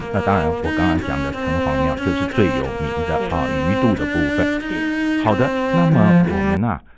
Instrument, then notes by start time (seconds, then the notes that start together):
cello
0.00 A#3
0.64 D#4
1.02 C#4
1.33 C4
1.98 C#4
2.32 C4
2.64 A#3
3.30 C4
3.97 D4
4.60 D#4
5.28 C4
5.92 F3
6.30 G3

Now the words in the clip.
那当然，我刚刚讲的城隍庙就是最有名的啊，鱼肚的部分。是好的。那么我们呢，